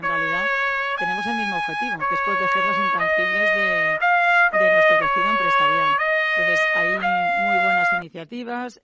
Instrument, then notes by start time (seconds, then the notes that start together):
trumpet
0.02 C#5
0.97 G#5
2.00 C#5
2.98 D#5
4.00 F5
4.52 D#5
5.00 C#5
5.98 D#5
7.02 F5